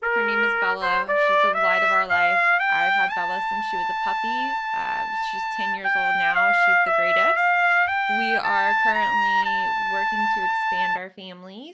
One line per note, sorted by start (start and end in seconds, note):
0.01 0.79 A#4
0.81 1.07 C5
1.07 1.54 D5
1.54 2.05 E5
2.09 2.59 F5
2.59 3.09 G5
3.09 5.80 A5
5.83 6.35 G5
6.35 6.86 F5
6.86 7.36 E5
7.36 7.87 F5
7.87 8.39 G5
8.43 8.94 A5
8.94 9.44 A#5
9.44 10.98 A5